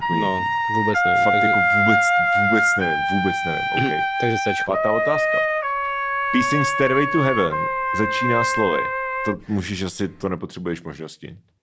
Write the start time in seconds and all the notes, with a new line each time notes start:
0.00 A#5
0.93 F5
2.80 G5
4.73 D#5
5.62 C#5
7.51 C5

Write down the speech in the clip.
ponětí. no, vůbec ne. Fakt takže, jako vůbec, vůbec nevím, vůbec nevím. OK. takže Cčko. Pátá otázka. Píseň Stairway to Heaven začíná slovy. To můžeš asi, to nepotřebuješ možnosti.